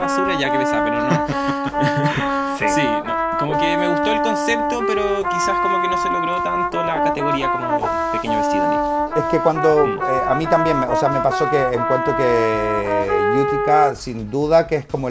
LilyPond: \new Staff \with { instrumentName = "trombone" } { \time 4/4 \tempo 4 = 138 cis'4 d'2 cis'4 | d'4 cis'4 d'4 e'4 | d'2. g'4 | f'2.~ f'8 e'8 |
d'8 e'8 f'8 e'16 d'16 e'4 d'4~ | d'4 e'4 fis'8 g'8 fis'4 | e'4 dis'8 e'8 fis'4 e'4~ | e'4. dis'8 gis'2 | }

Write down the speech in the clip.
basura, ya que pesaba, pero no. Sí. Sí, no, como que me gustó el concepto, pero quizás como que no se logró tanto la categoría como de pequeño vestido negro. Es que cuando, Mm. eh, a mí también, me- o sea, me pasó que encuentro que Utica, sin duda, que es como